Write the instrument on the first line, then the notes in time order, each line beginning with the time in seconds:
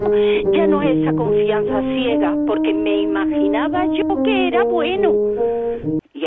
tuba
0.00 G#3
0.44 G3
0.80 D#3
1.24 G#3
1.67 C4
2.08 D4
2.49 D#4
3.31 D4
3.73 D#4
4.14 C4
4.51 A#3
4.95 G#3
5.36 A#3
5.83 D#3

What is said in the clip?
no, ya no es esa confianza ciega, porque me imaginaba yo que era bueno. Y